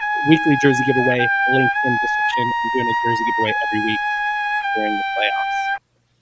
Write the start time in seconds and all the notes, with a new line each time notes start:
0.00 G#5
1.17 G5
1.74 G#5
2.31 A#5
3.47 G#5
4.62 G5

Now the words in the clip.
weekly jersey giveaway. Link in description. I'm doing a jersey giveaway every week during the playoffs.